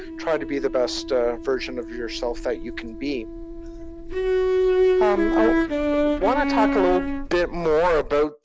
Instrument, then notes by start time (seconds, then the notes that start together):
viola
0.00 E4
4.13 F#4
5.16 E4
5.68 D4
6.22 C#4